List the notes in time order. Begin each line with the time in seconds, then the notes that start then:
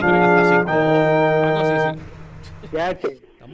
0.00 F3 D4 G#4 F5
0.66 D#3 D#4 A#4 G5